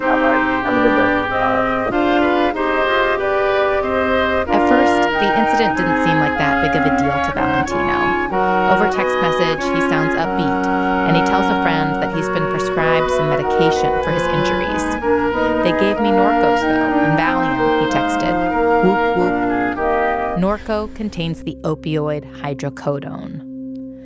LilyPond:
<<
  \new Staff \with { instrumentName = "flute" } { \time 4/4 \tempo 4 = 94 c''4 d''4 dis''4 f''4 | dis''4 d''4 dis''4 f''4 | g''4 gis''4 f''4. fis''8 | gis''4 fis''4 gis''2 |
fis''2. cis''4 | dis''8 e''8 fis''4 gis''2 | dis''4 f''4 g''2 | f''2. dis''4 | }
  \new Staff \with { instrumentName = "oboe" } { \time 4/4 g'2. c''8 b'8 | c''4 b'4 c''4 ais'4~ | ais'4 gis'2 cis''8 c''8 | cis''4 ais'4 dis''4 cis''8 gis'8 |
ais'1 | b'4 ais'8 b'2 ais'8~ | ais'8 gis'8 ais'2 c''4~ | c''4 ais'4. gis'8 g'4 | }
  \new Staff \with { instrumentName = "clarinet" } { \time 4/4 dis'4 d'4 c'4 f'4 | g'2. f'4 | dis'2 cis'8 c'8 cis'8 dis'8 | f'4 fis'2 f'4 |
cis'2. fis'4~ | fis'2 f'4 dis'8 d'8 | dis'4 d'4 dis'2~ | dis'2 d'4 ais4 | }
  \new Staff \with { instrumentName = "bassoon" } { \time 4/4 c'4 b4 c'4 d'4 | dis'8 f'8 g'4 c'4 d'4 | dis'4 c'4 cis'2 | cis4 fis4 b4 cis'4 |
fis1 | b4 dis4 f8 fis8 gis8 ais8 | b4 ais4 dis'8 d'8 c'8 ais8 | gis8 f8 ais4 ais,4 dis4 | }
>>